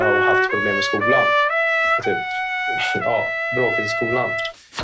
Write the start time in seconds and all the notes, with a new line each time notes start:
0.00 F#4
0.49 C#5
0.99 D5
1.49 E5
2.03 F#5
3.00 E5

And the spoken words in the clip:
har haft problem med skolan. Och typ, ja, bråket i skolan.